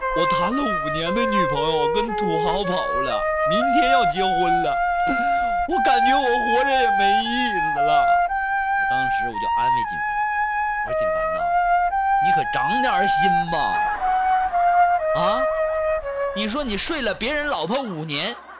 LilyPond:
\new Staff \with { instrumentName = "flute" } { \time 4/4 \tempo 4 = 116 c''4 dis''4 c''4 ais'4 | gis'4 cis''4 dis''4 f''4 | fis''4 f''2 g''4 | gis''4 g''4 gis''4 f''4 |
g''2 ais''4 gis''4~ | gis''4 dis''4 f''4 g''4 | gis''4 g''4 gis''4 fis''4 | f''4 dis''2 cis''4 | }